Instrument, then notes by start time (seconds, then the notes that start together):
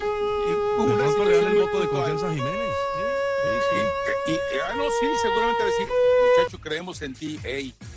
violin
0.00 G#4
2.37 C#5
4.69 A#4
5.89 B4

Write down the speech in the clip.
De pronto le dan el voto de confianza a Jiménez. Sí, sí, sí. Y, ah, no, sí, seguramente decir, muchacho, creemos en ti, hey.